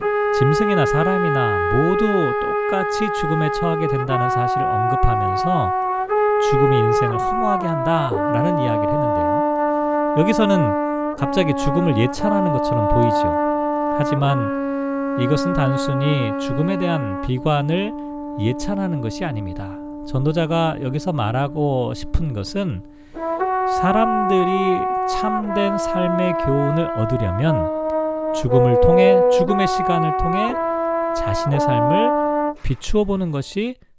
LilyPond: \new Staff \with { instrumentName = "trombone" } { \time 4/4 \tempo 4 = 59 gis'1 | fis'2 gis'4 fis'8 e'8 | d'2. cis'4 | d'2 cis'2~ |
cis'4 d'2.~ | d'2~ d'8. e'16 fis'4~ | fis'4 e'2 dis'4 | b4 fis'4 e'4 d'4 | }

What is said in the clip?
짐승이나 사람이나 모두 똑같이 죽음에 처하게 된다는 사실을 언급하면서 죽음이 인생을 허무하게 한다 라는 이야기를 했는데요. 여기서는 갑자기 죽음을 예찬하는 것처럼 보이죠. 하지만 이것은 단순히 죽음에 대한 비관을 예찬하는 것이 아닙니다. 전도자가 여기서 말하고 싶은 것은 사람들이 참된 삶의 교훈을 얻으려면 죽음을 통해, 죽음의 시간을 통해 자신의 삶을 비추어 보는 것이